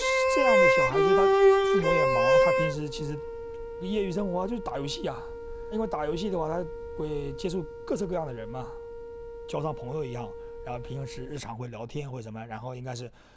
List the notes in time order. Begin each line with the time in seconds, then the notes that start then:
0.00 C5
0.91 G4
1.83 C5
2.73 A#4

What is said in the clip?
这样的小孩，其实他父母也忙，他平时其实业余生活就是打游戏啊。因为打游戏的话，他会接触各式各样的人嘛，交上朋友一样。然后平时日常会聊天或者什么，然后应该是。